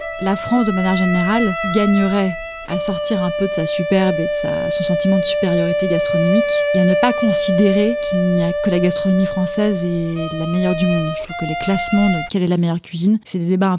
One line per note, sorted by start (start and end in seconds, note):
0.00 2.68 E5
2.69 10.15 D5
10.15 11.22 D#5
11.28 12.29 F5